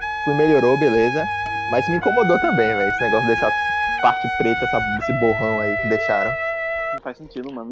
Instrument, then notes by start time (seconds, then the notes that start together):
trumpet
0.00 G#5
2.01 F#5
2.98 G#5
3.99 F#5
5.00 E5